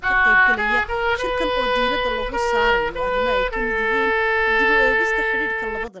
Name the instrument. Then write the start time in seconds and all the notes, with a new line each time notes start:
oboe
0.02 F#4
0.57 G#4
0.88 A#4
1.18 B4
2.32 A#4
2.94 B4
3.51 A4